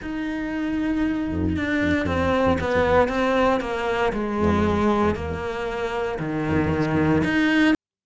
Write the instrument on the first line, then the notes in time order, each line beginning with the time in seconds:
cello
0.01 D#4
1.56 D4
2.06 C4
2.60 B3
3.08 C4
3.60 A#3
4.12 G#3
5.14 A#3
6.19 D#3
7.24 D#4